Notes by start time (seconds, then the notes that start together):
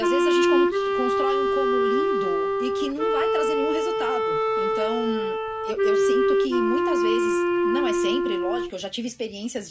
0.00 F4
0.70 G4
2.97 A4
5.75 G4
6.48 F4